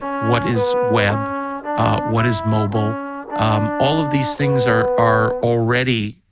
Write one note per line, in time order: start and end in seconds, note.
0.00 0.54 C#4
0.54 1.08 B3
1.10 1.63 C#4
1.63 2.15 D4
2.15 2.70 E4
2.73 3.27 C#4
3.30 4.37 D4
4.37 5.44 B3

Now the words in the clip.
what is web, uh, what is mobile. Um, all of these things are, are already